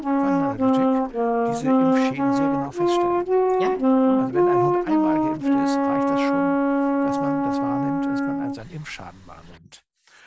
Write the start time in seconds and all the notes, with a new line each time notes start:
0.00 C#4
0.55 C4
1.10 A#3
1.61 C4
2.13 C#4
2.72 F4
3.23 F#4
3.76 C4
4.30 F4
4.84 D#4
5.36 C#4